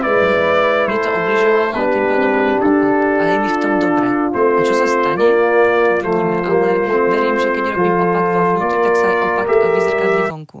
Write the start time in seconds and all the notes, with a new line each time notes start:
0.00 G#3 E4 B4 D5
0.87 A3 A4 C5
1.73 B3 D4 G4 B4
2.15 C4
2.60 D4 A4
3.44 F4
4.32 A3 C4 C5
5.16 A#3 D5
6.02 F3 A3 C5
6.46 G3 A#3
6.86 A3 C4
7.75 F3 F4 A4
8.60 A#3 A#4 D5
9.46 A3 G4 E5
9.87 G3